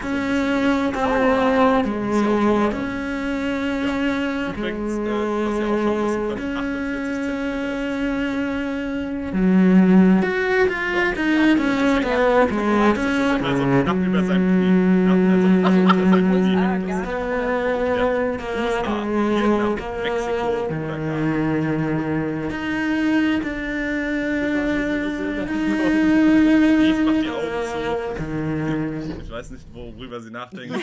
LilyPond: \new Staff \with { instrumentName = "cello" } { \time 4/4 \tempo 4 = 66 cis'4 c'4 gis4 cis'4~ | cis'4 gis2 cis'4~ | cis'2~ cis'16 fis4 fis'8 f'16~ | f'16 dis'8 cis'8 b8 gis8 cis'8 cis8 fis8.~ |
fis2~ fis8. b4~ b16~ | b16 ais8 gis4 ais4 dis4~ dis16~ | dis8. dis'4 d'2~ d'16 | dis'2 ais4 dis4 | }